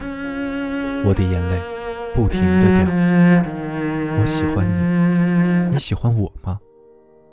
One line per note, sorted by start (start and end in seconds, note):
0.00 1.14 C#4
1.14 2.29 A#3
2.32 2.86 F#3
2.86 3.44 F3
3.44 4.58 D#3
4.58 5.74 F3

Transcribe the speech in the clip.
我的眼泪不停的掉。我喜欢你，你喜欢我吗？